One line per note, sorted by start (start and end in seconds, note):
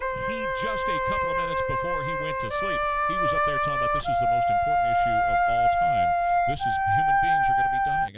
0.00 2.50 C5
2.50 4.01 D5
4.03 6.55 F5
6.58 8.08 G5